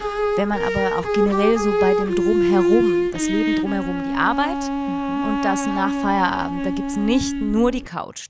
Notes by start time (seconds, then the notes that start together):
0.00 G#4
0.54 A#4
1.03 G#4
1.31 G4
1.55 G#4
2.08 F4
3.14 D#4
3.65 C#4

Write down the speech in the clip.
Wenn man aber auch generell so bei dem Drumherum, das Leben drumherum, die Arbeit und das nach Feierabend, da gibt's nicht nur die Couch.